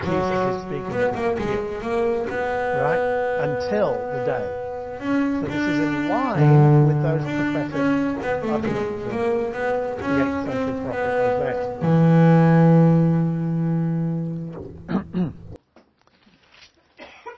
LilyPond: \new Staff \with { instrumentName = "double bass" } { \time 4/4 \tempo 4 = 132 fis2 b8 ais8 gis4 | ais4 b2.~ | b2. cis'4 | d'2 d2 |
d'4 cis'4 b8 a8 gis4 | ais4 b4 cis'4 c'4 | b2 e2~ | e1 | }